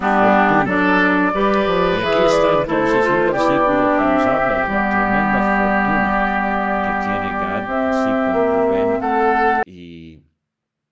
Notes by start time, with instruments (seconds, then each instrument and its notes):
0.00 bassoon G3, clarinet B3, oboe D4, flute G4
0.65 bassoon F#3, clarinet D4, oboe A4, flute D5
1.33 bassoon G3, clarinet G4, oboe B4
1.67 bassoon F3
2.01 bassoon E3, clarinet G#4, flute E5
2.31 flute D5
2.64 bassoon A3, clarinet E4, oboe A4
2.70 flute C5
3.02 clarinet F4
3.31 bassoon B3, clarinet E4, oboe G4, flute D5
3.64 clarinet D4
3.97 bassoon C4, flute E5
4.35 clarinet C4
4.66 bassoon G3, clarinet B3, flute D5
7.66 bassoon C4, clarinet C4, flute E5
8.32 bassoon A#3
9.00 bassoon A3, oboe A4, flute F#5